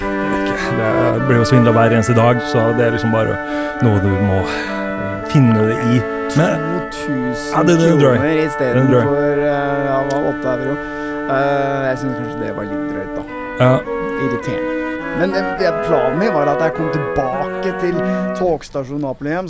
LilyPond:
<<
  \new Staff \with { instrumentName = "flute" } { \time 4/4 \tempo 4 = 104 b'4 cis''4 d''4 e''4 | fis''1 | e''1 | fis''1~ |
fis''1~ | fis''1~ | fis''2 gis''8 fis''8 e''4 | dis''4 cis''2 dis''4 | }
  \new Staff \with { instrumentName = "trumpet" } { \time 4/4 g'2 a'2~ | a'2. b'4~ | b'4 a'2.~ | a'1~ |
a'1~ | a'2. b'4 | cis''4 b'4. ais'8 gis'4 | fis'4 gis'4 fis'2 | }
  \new Staff \with { instrumentName = "cello" } { \time 4/4 d'4 e'4 d'4. cis'8 | d'1~ | d'2 cis'2 | d'1~ |
d'1~ | d'1 | cis'4 dis'4 cis'4 b4~ | b2 ais4 fis4 | }
  \new Staff \with { instrumentName = "bassoon" } { \time 4/4 g4 fis8 e8 fis8 d8 a4 | d2 d'8 cis'8 b8 a8 | g4 a2. | d1~ |
d1~ | d2 d'4 b4 | ais4 b4 e8 fis8 gis8 ais8 | b4 e4 fis4 b,4 | }
>>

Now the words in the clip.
Jeg vet ikke, det blir jo svindla hver eneste dag, så det er liksom bare noe du må eh, finne det i. Men 2000 Ja, det- det kroner istedenfor ja, 8 euro. Uh, jeg syns kanskje det var litt drøyt, da. Ja, Irriterende. Men det, planen min var at jeg kom tilbake til togstasjonen Napolium.